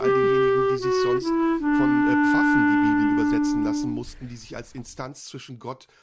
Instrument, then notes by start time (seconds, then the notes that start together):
clarinet
0.00 G4
0.79 F#4
1.21 E4
1.59 D4